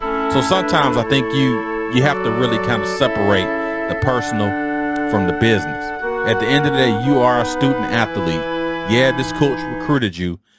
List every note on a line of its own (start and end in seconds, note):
0.00 2.01 A3
0.00 0.52 C#4
0.00 0.99 E4
0.00 0.50 A4
0.50 1.02 D4
0.50 0.99 B4
0.99 2.00 E4
0.99 5.99 A4
0.99 1.99 C#5
1.99 2.98 F#3
1.99 2.99 F#4
1.99 2.99 D5
2.98 3.98 C#3
2.98 3.99 E4
2.98 4.01 E5
4.00 6.01 D3
4.00 6.00 D4
4.00 8.01 F#5
5.99 7.01 A#3
5.99 6.99 F#4
5.99 6.50 F#4
6.50 6.99 C#4
6.99 7.99 B3
6.99 7.99 D#4
6.99 9.98 B4
7.99 9.98 E3
7.99 8.99 E4
7.99 9.98 G#5
9.01 9.98 D#4